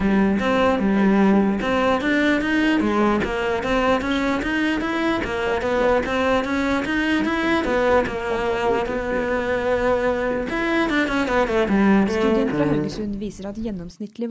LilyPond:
\new Staff \with { instrumentName = "cello" } { \time 4/4 \tempo 4 = 149 g4 c'4 g2 | c'4 d'4 dis'4 gis4 | ais4 c'4 cis'4 dis'4 | e'4 ais4 b4 c'4 |
cis'4 dis'4 e'4 b4 | ais2 b2~ | b2 e'4 d'8 cis'8 | b8 a8 g4 a4 d4 | }